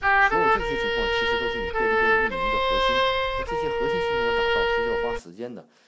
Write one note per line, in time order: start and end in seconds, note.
0.02 0.29 G4
0.29 0.58 A4
0.58 1.73 A#4
1.73 2.30 A4
2.30 3.45 C5
3.47 5.19 A#4